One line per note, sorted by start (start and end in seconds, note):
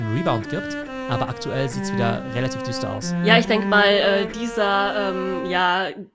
0.00 0.43 E4
0.44 0.86 D4
0.86 1.28 C4
1.28 1.71 A#3
1.73 2.15 G3
2.15 3.01 C4
3.02 3.44 F3
3.44 3.87 G3
3.87 4.30 A3
4.31 4.72 A#3
4.72 5.58 C4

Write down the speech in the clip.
einen Rebound gibt. Aber aktuell sieht es wieder relativ düster aus. Ja, ich denke mal, äh, dieser ähm, ja,